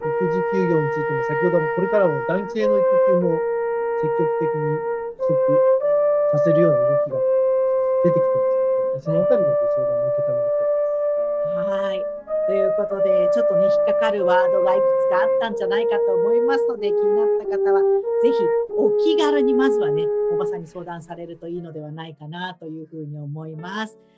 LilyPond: \new Staff \with { instrumentName = "horn" } { \time 4/4 \tempo 4 = 93 ais'1 | c''4 ais'2. | c''4 d''2 c''4~ | c''2 d''2~ |
d''2. dis''4 | d''2 c''2 | ais'2 gis'4 g'4 | ais'4 gis'2. | }